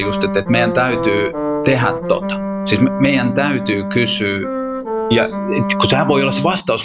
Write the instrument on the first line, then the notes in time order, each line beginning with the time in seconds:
bassoon
0.00 G3
0.44 F3
0.87 E3
1.31 D3
1.78 E3
2.00 F3
2.19 G3
4.40 C4
4.84 A3
5.30 G3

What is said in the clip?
just, että, että meidän täytyy tehdä tota. Siis me, meidän täytyy kysyä, ja kun sehän voi olla se vastaus,